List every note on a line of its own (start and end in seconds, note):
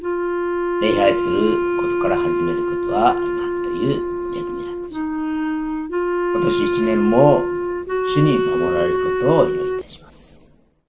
0.00 4.90 F4
4.90 5.89 D#4
5.89 7.86 F4
7.86 9.81 F#4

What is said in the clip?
礼拝することから始めることは何という恵みなんでしょう？今年一年も主に守られることを祈りいたします。